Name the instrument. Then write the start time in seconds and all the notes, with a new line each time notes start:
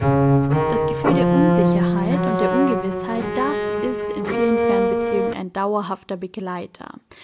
double bass
0.00 C#3
0.52 D#3
1.10 F3
2.14 F#3
3.21 G#3
4.31 A#3